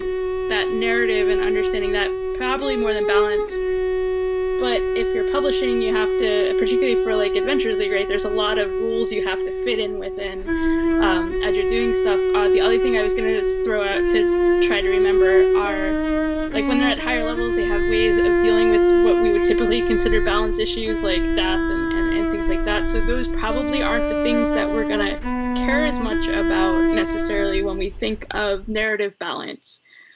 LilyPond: \new Staff \with { instrumentName = "viola" } { \time 4/4 \tempo 4 = 69 fis'2. gis'4 | fis'1~ | fis'1 | e'4 fis'2. |
f'4 fis'4 dis'4 cis'8 dis'8 | f'1 | e'2. d'4~ | d'4 b4 e'2 | }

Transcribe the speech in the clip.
that narrative and understanding that probably more than balance. But if you're publishing, you have to, particularly for like Adventures League, right? There's a lot of rules you have to fit in within um, as you're doing stuff. Uh, the other thing I was gonna throw out to try to remember are like when they're at higher levels they have ways of dealing with what we would typically consider balance issues like death and, and, and things like that. So those probably aren't the things that we're going to care as much about necessarily when we think of narrative balance.